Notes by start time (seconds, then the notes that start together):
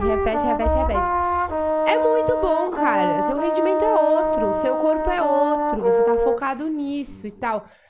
0.00 G4
0.31 D4
0.60 D#4
0.93 F4
1.49 D#4
2.75 D4
3.36 D#4
5.18 D4
5.79 A#3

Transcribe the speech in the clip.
Repete, repete, repete. É muito bom, cara. Seu rendimento é outro, seu corpo é outro, você tá focado nisso e tal.